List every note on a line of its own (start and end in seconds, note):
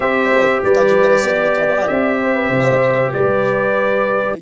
0.00 0.63 C4
0.00 4.35 G4
0.00 0.63 C5
0.00 0.63 E5
0.63 1.23 G3
0.63 1.26 B4
0.63 1.87 D5
1.23 1.85 B3
1.23 2.19 D5
1.87 2.49 C4
1.87 3.12 E5
2.21 2.35 C5
2.35 2.49 B4
2.49 3.12 C3
2.49 3.11 C5
3.13 4.35 G3
3.13 4.35 B4
3.13 4.35 D5